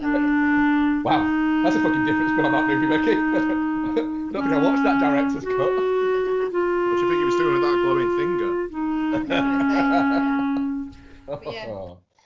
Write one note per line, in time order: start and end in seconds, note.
0.00 1.04 D4
1.04 4.31 D#4
4.36 5.42 C#4
5.42 6.51 F#4
6.51 8.69 F4
8.70 9.24 D#4
9.25 10.89 C#4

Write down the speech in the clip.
Elliot now. Wow, that's a fucking difference spin on that movie, Becky. I don't think I watched that director's cut. What do you think he was doing with that glowing finger? I was going to say, yeah. But yeah. Oh,